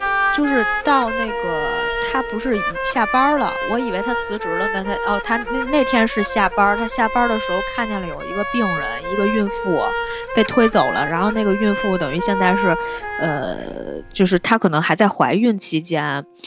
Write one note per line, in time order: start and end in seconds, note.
0.00 0.40 G4
0.43 0.84 G#4
0.84 1.05 A#4
1.07 1.26 C5
1.26 2.52 A#4
2.52 2.73 D5
2.74 2.94 C5
2.94 3.36 D5
3.36 3.77 C5
3.77 4.39 A#4
4.39 4.81 A4
4.84 5.24 A#4
5.24 5.45 G#4
5.45 5.65 A#4
5.65 6.07 C5
6.09 6.28 C#5
6.28 6.49 C5
6.50 6.90 A#4
6.90 8.16 C5
8.19 9.02 C#5
9.02 9.44 C5
9.45 10.27 A#4
10.27 10.48 C5
10.50 10.71 D5
10.71 11.13 G#4
11.14 11.34 A#4
11.34 12.18 C5
12.18 13.00 A#4
13.00 13.42 G#4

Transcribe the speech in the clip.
就是到那个他不是下班了，我以为他辞职了呢，他哦他那那天是下班，他下班的时候看见了有一个病人，一个孕妇被推走了，然后那个孕妇等于现在是，呃，就是她可能还在怀孕期间。